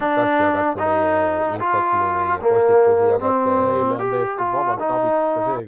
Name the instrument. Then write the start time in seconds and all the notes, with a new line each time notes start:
trombone
0.00 D4
0.79 D#4
1.59 F4
2.41 A#3
3.19 C4
3.98 G4
4.38 F4
4.79 D#4